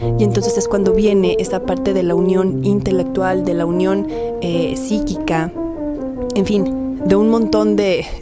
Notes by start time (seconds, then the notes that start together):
0.00 A#2
0.40 A#3
0.82 A3
1.03 G3
1.22 A3
1.45 B3
1.62 C4
2.08 G3
2.48 C3
2.88 C4
3.28 D4
3.72 D#4
4.10 A#3
4.51 C4
4.90 D4
5.14 D#4
5.32 F4
5.55 E4
5.76 D4
5.97 C4
6.15 B3
6.56 C4
6.99 D4
7.39 D#4